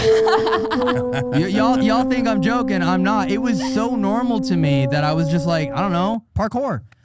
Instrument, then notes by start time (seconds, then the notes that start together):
tuba
0.00 A3
0.75 B3
1.53 C4
4.62 C#4